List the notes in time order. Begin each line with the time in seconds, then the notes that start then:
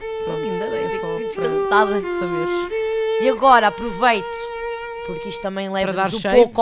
0.00 A4
1.35 G4
2.03 F4
2.70 A4
3.42 A#4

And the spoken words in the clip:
Pronto, ainda bem, é só descansada. saberes. E agora aproveito, porque isto também leva-nos um shade, pouco.